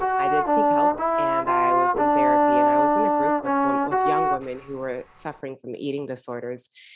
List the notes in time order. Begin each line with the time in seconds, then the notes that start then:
0.00 F#4
0.45 D4
0.98 E4
1.46 F4
1.97 D4
3.43 C#4
3.91 F#4